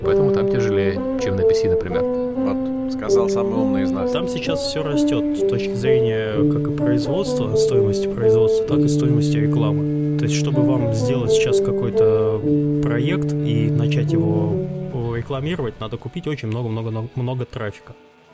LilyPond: \new Staff \with { instrumentName = "tuba" } { \time 4/4 \tempo 4 = 128 g2 c'8 b8 a4 | b4 c'4. g4 c'8~ | c'8 b4 cis'4 d'4 g8~ | g8 a4 d4 d'8 cis'8 b8 |
a8 g4 a4 d4.~ | d2~ d8 d'8 cis'8 b8 | a8 g4 a4 d4.~ | d2 e4 fis4 | }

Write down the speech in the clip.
Поэтому там тяжелее, чем на PC, например. Вот, сказал самый умный из нас. Там сейчас все растет с точки зрения как и производства, стоимости производства, так и стоимости рекламы. То есть, чтобы вам сделать сейчас какой-то проект и начать его рекламировать, надо купить очень много-много много трафика.